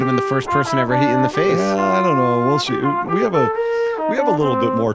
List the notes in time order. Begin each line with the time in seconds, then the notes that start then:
0.00 G4
0.47 F4
0.65 E4
0.89 D4
1.33 G4
1.77 F4
2.66 G4
2.83 F4
3.08 G4
3.33 A4
3.54 A#4
3.97 D#4
4.17 D4
4.41 C4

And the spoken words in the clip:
have been the first person ever hit you in the face. Yeah, I don't know. We'll see. We have a we have a little bit more